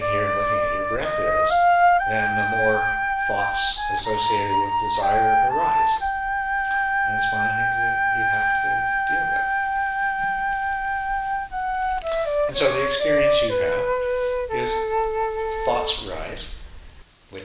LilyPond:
\new Staff \with { instrumentName = "flute" } { \time 4/4 \tempo 4 = 120 d''2 dis''4 f''4 | g''2.~ g''8 gis''8 | ais''2 g''4 a''4 | g''1~ |
g''1~ | g''2. fis''4 | e''8 d''8 cis''4 d''4 b'4~ | b'4 a'2. | }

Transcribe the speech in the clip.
here and looking at your breath is, then the more thoughts associated with desire arise. And it's one of the things that you have to deal with. And so the experience you have is thoughts arise, they